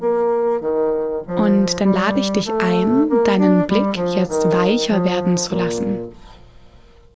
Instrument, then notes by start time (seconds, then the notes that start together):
bassoon
0.00 A#3
0.60 D#3
1.27 F3
1.83 G3
2.45 A3
3.09 A#3
3.37 D4
3.68 G3
3.95 F3
4.28 D#3
4.89 F3
5.48 A#2